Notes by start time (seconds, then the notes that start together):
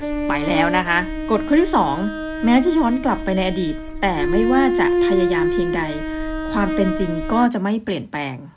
0.00 D4
0.84 D#4
4.16 F4
5.82 D#4